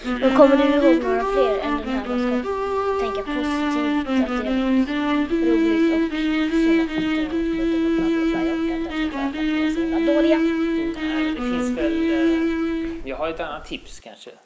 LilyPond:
\new Staff \with { instrumentName = "viola" } { \time 4/4 \tempo 4 = 148 b8 c'8 d'4 e'8 fis'8 g'4 | d'8 c'8 b4 g'2 | d'2 c'8 b8 c'4 | d'4 e'2 dis'4 |
e'4 dis'4 e'2~ | e'2 dis'8 cis'8 dis'4 | e'2. dis'4 | b4 e'2. | }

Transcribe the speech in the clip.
Men kommer du ihåg några fler än den här man ska tänka positivt, att det är något roligt och känna fötterna mot kudden och bla bla bla. Jag orkar inte ens förklara för att de är så himla dåliga. Nej, men det finns väl... Eh, jag har ett annat tips kanske.